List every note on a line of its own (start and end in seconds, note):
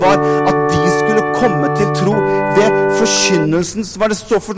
0.00 2.10 D3
0.00 2.09 F#4
0.00 2.10 A4
0.00 2.10 D5
2.09 3.51 G3
2.09 3.49 D4
2.09 3.50 G4
2.09 3.50 B4